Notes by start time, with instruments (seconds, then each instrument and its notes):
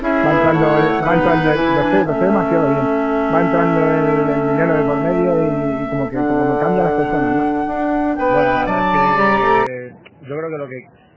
0.00 bassoon C#4, clarinet E4, oboe G#4, flute E5
0.27 bassoon B3
0.52 bassoon A3, oboe C#5, flute F#5
1.03 bassoon B3, clarinet D#4, oboe B4
1.53 bassoon E3, clarinet E4, flute G#5
1.79 clarinet D4
2.03 bassoon A3, clarinet C#4, oboe A4, flute E5
6.10 bassoon D3, clarinet D4, flute F#5
7.66 bassoon D4
8.15 bassoon B3, oboe B4, flute G5
8.65 bassoon F#3, oboe D5, flute A5
9.15 bassoon G3, clarinet G4, flute A#5
9.40 bassoon A3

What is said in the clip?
va entrando, va entrando, lo sé, lo sé demasiado bien, va entrando el, dinero de por medio y, como que como cambia las personas, ¿no? Bueno, la verdad es que yo creo que lo que